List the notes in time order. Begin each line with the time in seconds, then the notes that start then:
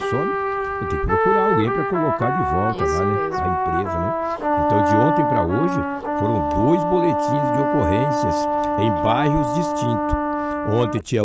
0.00 G4
1.08 A4
1.66 G4
1.93 E4
2.20 F#4
2.78 G4
3.31 F#4
3.84 E4
4.40 D4
5.48 C#4
6.05 D4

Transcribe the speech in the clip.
some, eu tenho que procurar alguém para colocar de volta Isso lá, né? mesmo. A empresa, né? Então, de ontem para hoje, foram dois boletins de ocorrências em bairros distintos. Ontem tinha